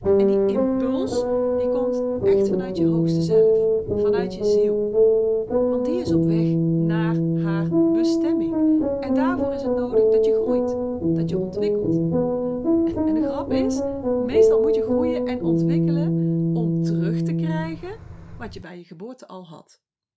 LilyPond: \new Staff \with { instrumentName = "tuba" } { \time 4/4 \tempo 4 = 109 g4 c'4 b2 | g8 fis8 e4 a4 gis8 fis8 | gis4 a4 b4 e4~ | e2 e'4. dis'8 |
cis'8 c'8 cis'8 b8 a4 b4 | e8 fis8 gis8 e8 b4 e'8 dis'8 | cis'8 c'8 cis'8 b8 a4 b4 | e1 | }